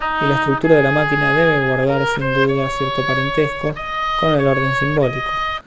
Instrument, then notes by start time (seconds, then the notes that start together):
oboe
0.00 D#4
0.63 G#4
1.87 A#4
2.20 C5
2.47 C#5
3.75 D#5
4.38 C#5
5.01 D#5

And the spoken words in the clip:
y la estructura de la máquina debe guardar sin duda cierto parentesco con el orden simbólico.